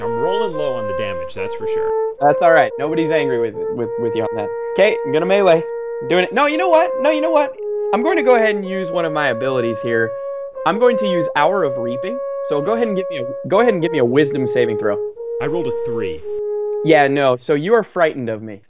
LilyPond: \new Staff \with { instrumentName = "horn" } { \time 4/4 \tempo 4 = 111 ais'4 c''4. ais'8 a'4 | c''4 ais'4. a'8 ais'4~ | ais'1 | c''2 gis'2 |
cis''2.~ cis''8 c''16 ais'16 | c''4 cis''2.~ | cis''4 c''8 ais'8 gis'2 | ais'2 gis'2 | }